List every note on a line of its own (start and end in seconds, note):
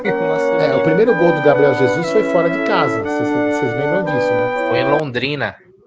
0.00 1.02 A#3
0.00 1.00 C#4
0.00 1.03 C#5
0.00 1.03 F#5
1.02 2.02 B3
1.02 2.02 D4
1.02 2.54 B4
1.02 1.55 G5
1.55 2.03 F#5
2.02 3.02 C#4
2.02 3.02 E4
2.02 3.03 E5
2.55 4.02 A4
3.02 4.03 D4
3.02 4.54 D4
3.02 4.04 F#5
4.02 5.00 B3
4.02 4.52 B4
4.02 5.00 G5
4.53 5.00 E4
4.53 5.00 C#5